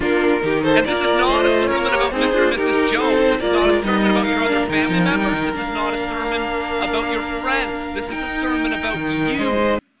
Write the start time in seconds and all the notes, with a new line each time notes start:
0.00 A#3 D4 F4 A#4
0.40 D#3 D#4 G4
0.62 A4 C5
0.84 A#3 F4 A#4 D5
1.25 A3 C5 D#5
1.68 A#3 A#4 C#5
1.90 G4
2.11 C4 D#4 G#4 C5
2.32 D4 F4
2.54 D#4 G4 A#4
2.97 C4 A4 C5
3.40 A#3 F4 A#4 D5
3.62 G#3
3.83 G3 D#4 D#5
4.23 A#3 F5
4.47 D4
4.67 D#3 D#4 G5
4.89 F3
5.11 G3
5.32 D#3
5.52 A#3 D4 F5
8.10 D#4 G5
8.94 D#3
9.36 G#3 C5 D#5